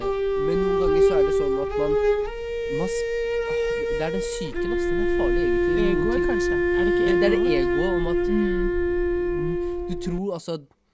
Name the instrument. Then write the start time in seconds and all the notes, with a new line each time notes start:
viola
0.01 G4
1.70 G#4
2.25 A#4
4.54 F4